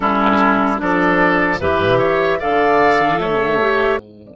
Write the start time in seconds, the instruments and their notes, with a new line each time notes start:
0.00 bassoon G3, clarinet C#4, oboe E4, flute A4
0.77 bassoon F3, clarinet D4, oboe A4, flute D5
1.60 bassoon E3, clarinet G4, oboe B4, flute E5
1.98 oboe C#5
2.39 bassoon D3, clarinet A4, oboe D5, flute F5
3.18 bassoon A3, oboe C#5, flute E5
3.60 clarinet G4